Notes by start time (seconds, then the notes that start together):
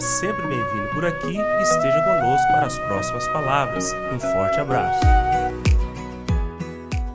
0.00 C#5
1.34 D#5
1.78 E5
2.20 F#5
2.63 D#5
4.20 E5
4.66 F#5